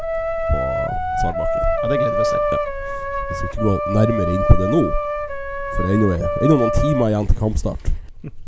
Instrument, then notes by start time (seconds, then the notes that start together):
flute
0.00 E5
0.87 F#5
1.32 E5
1.76 D5
2.65 C#5
3.56 D5
5.27 C#5
6.19 D5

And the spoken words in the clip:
på Sagbakken. Ja, det gleder vi oss til. Vi skal ikke gå nærmere inn på det nå, for det er ennå ennå noen timer igjen til kampstart.